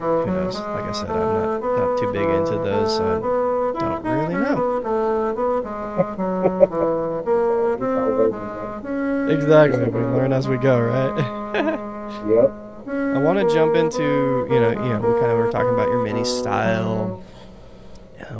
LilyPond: \new Staff \with { instrumentName = "bassoon" } { \time 4/4 \tempo 4 = 112 e8 fis8 gis4 a4 b4 | e4 a4 b4 e'8 dis'8 | cis'8 b8 a4 b8 gis4 fis8~ | fis8 e4 ais4 c'4 gis8~ |
gis8 cis'2 cis4 gis8~ | gis1 | cis'4 ais4 b4 ais8 gis8 | ais4 b4 b,4 fis4 | }